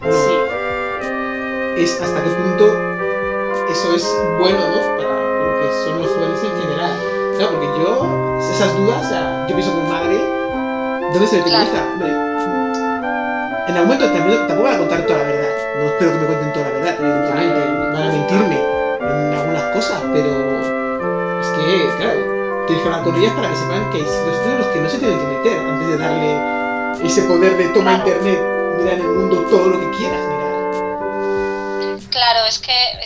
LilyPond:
<<
  \new Staff \with { instrumentName = "trumpet" } { \time 4/4 \tempo 4 = 60 f''4 dis''4 d''2 | c''8 d''8 dis''4 d''2 | c''4 g''2 a''4~ | a''4 g''4 f''8 e''4.~ |
e''4 f''4 g''4 f''4 | e''4 d''2 c''4 | d''4 e''4 f''4 e''4 | d''4 c''2 b'4 | }
  \new Staff \with { instrumentName = "horn" } { \time 4/4 c''8 d''4 c''4. b'4 | c''2. b'4 | g'4 c''2. | f''4. e''8 d''4 cis''4~ |
cis''4 d''4 b'8 c''8 d''4 | c''2 b'4 g'4~ | g'1~ | g'8 f'8 e'4 a'4 g'4 | }
  \new Staff \with { instrumentName = "trombone" } { \time 4/4 c'8 g'4. gis'4 g'8 f'8 | dis'8 d'8 c'4 gis'4 g'8 f'8 | dis'4 e'8 f'8 g'8 e'8 f'8 g'8 | a'4 d'8 e'8 f'8 g'8 a'4~ |
a'2 d'4 g'4~ | g'4 a'4 g'8 f'8 e'4 | b4 c'4 d'4 c'4 | b4 c'4 d'2 | }
  \new Staff \with { instrumentName = "tuba" } { \time 4/4 a8 b8 c'4 f4 g4 | gis2 g8 f8 g4 | c4 c'8 d'8 e'8 c'8 f'8 e'8 | d'8 c'8 b8 cis'8 d'4 a4~ |
a4 d'4 g8 a8 b4 | c'4 f4 g4 c4 | g4 c'4 b4 c'4 | g4 a8 g8 fis4 g4 | }
>>